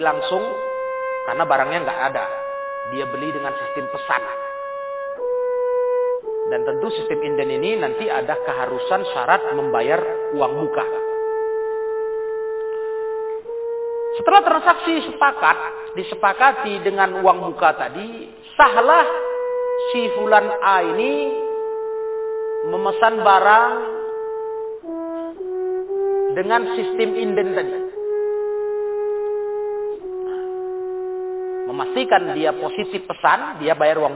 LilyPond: \new Staff \with { instrumentName = "horn" } { \time 4/4 \tempo 4 = 58 c''2 cis''2~ | cis''4 b'4 a'2 | b'4 a'2.~ | a'4 ais'4 a'2~ |
a'2 b'2 | a'1 | e'8 fis'8 g'8 fis'4. gis'4~ | gis'4 fis'2. | }